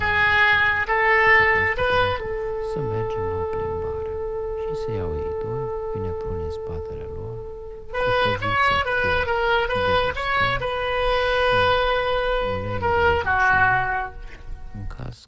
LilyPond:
\new Staff \with { instrumentName = "oboe" } { \time 4/4 \tempo 4 = 136 gis'2 a'2 | b'4 a'2.~ | a'1~ | a'1~ |
a'2 b'4 cis''4 | b'4 ais'4 b'4 cis''4 | b'1~ | b'4 ais'4 fis'2 | }